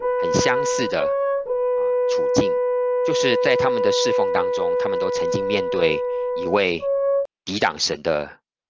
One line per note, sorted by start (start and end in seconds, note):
0.00 0.96 B4
0.96 1.44 C#5
1.46 6.78 B4
6.79 7.25 C#5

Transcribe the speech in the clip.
很相似的啊处境，就是在他们的侍奉当中，他们都曾经面对一位抵挡神的